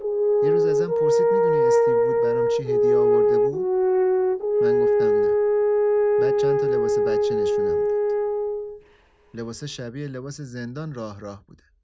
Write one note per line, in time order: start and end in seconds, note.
0.00 0.88 G#4
0.88 2.64 A#4
2.64 3.52 G#4
3.52 4.39 F#4
4.39 8.80 G#4